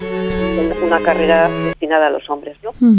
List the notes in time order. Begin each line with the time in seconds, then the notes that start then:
0.00 F#3 F#4 A4 C#5
0.38 E4
0.70 G#3 D#4 G#4 C5
1.06 F#3
1.40 E3 E4 C#5